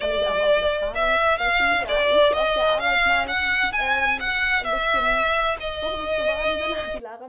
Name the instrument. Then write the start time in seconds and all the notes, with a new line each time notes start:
violin
0.00 D5
0.94 E5
1.37 F5
1.88 D5
2.33 D#5
2.79 F5
3.27 F#5
3.72 G#5
4.20 F#5
4.63 E5
5.60 D#5